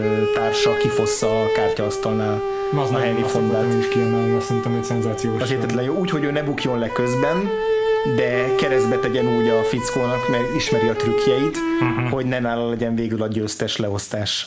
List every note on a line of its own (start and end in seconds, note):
0.00 1.17 G#4
1.19 1.78 A4
1.78 6.56 G4
6.56 6.85 A4
6.88 7.44 B4
7.44 8.31 A4
8.31 9.16 G4
9.16 9.75 A4
9.76 10.64 B4
10.66 10.94 A4
10.94 11.53 G#4
11.54 12.12 E4